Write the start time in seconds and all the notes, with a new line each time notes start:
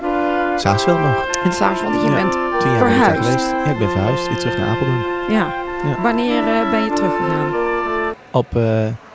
0.00 D4 F4 B4 F5
0.62 E4 G4 C5 G5
1.26 F4 A5
1.59 E4
1.87 D4 D5
2.19 C4
2.51 A#3 G5
3.13 C4 E4 C5
3.74 F3 F4 A5
5.01 F4
5.33 G5
5.65 A5
5.95 E4
6.25 D4 E4 E5
6.58 C#4
6.87 D4 F4 A4
7.19 C4
7.51 A#3 D5
7.84 A3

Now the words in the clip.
Zaagsveld nog. In Saarswald, je Ja. bent, Tien jaar ben ik daar geweest. Ja, ik ben verhuisd. Weer terug naar Apeldoorn. ja. Ja. Wanneer eh, ben je teruggegaan? Op eh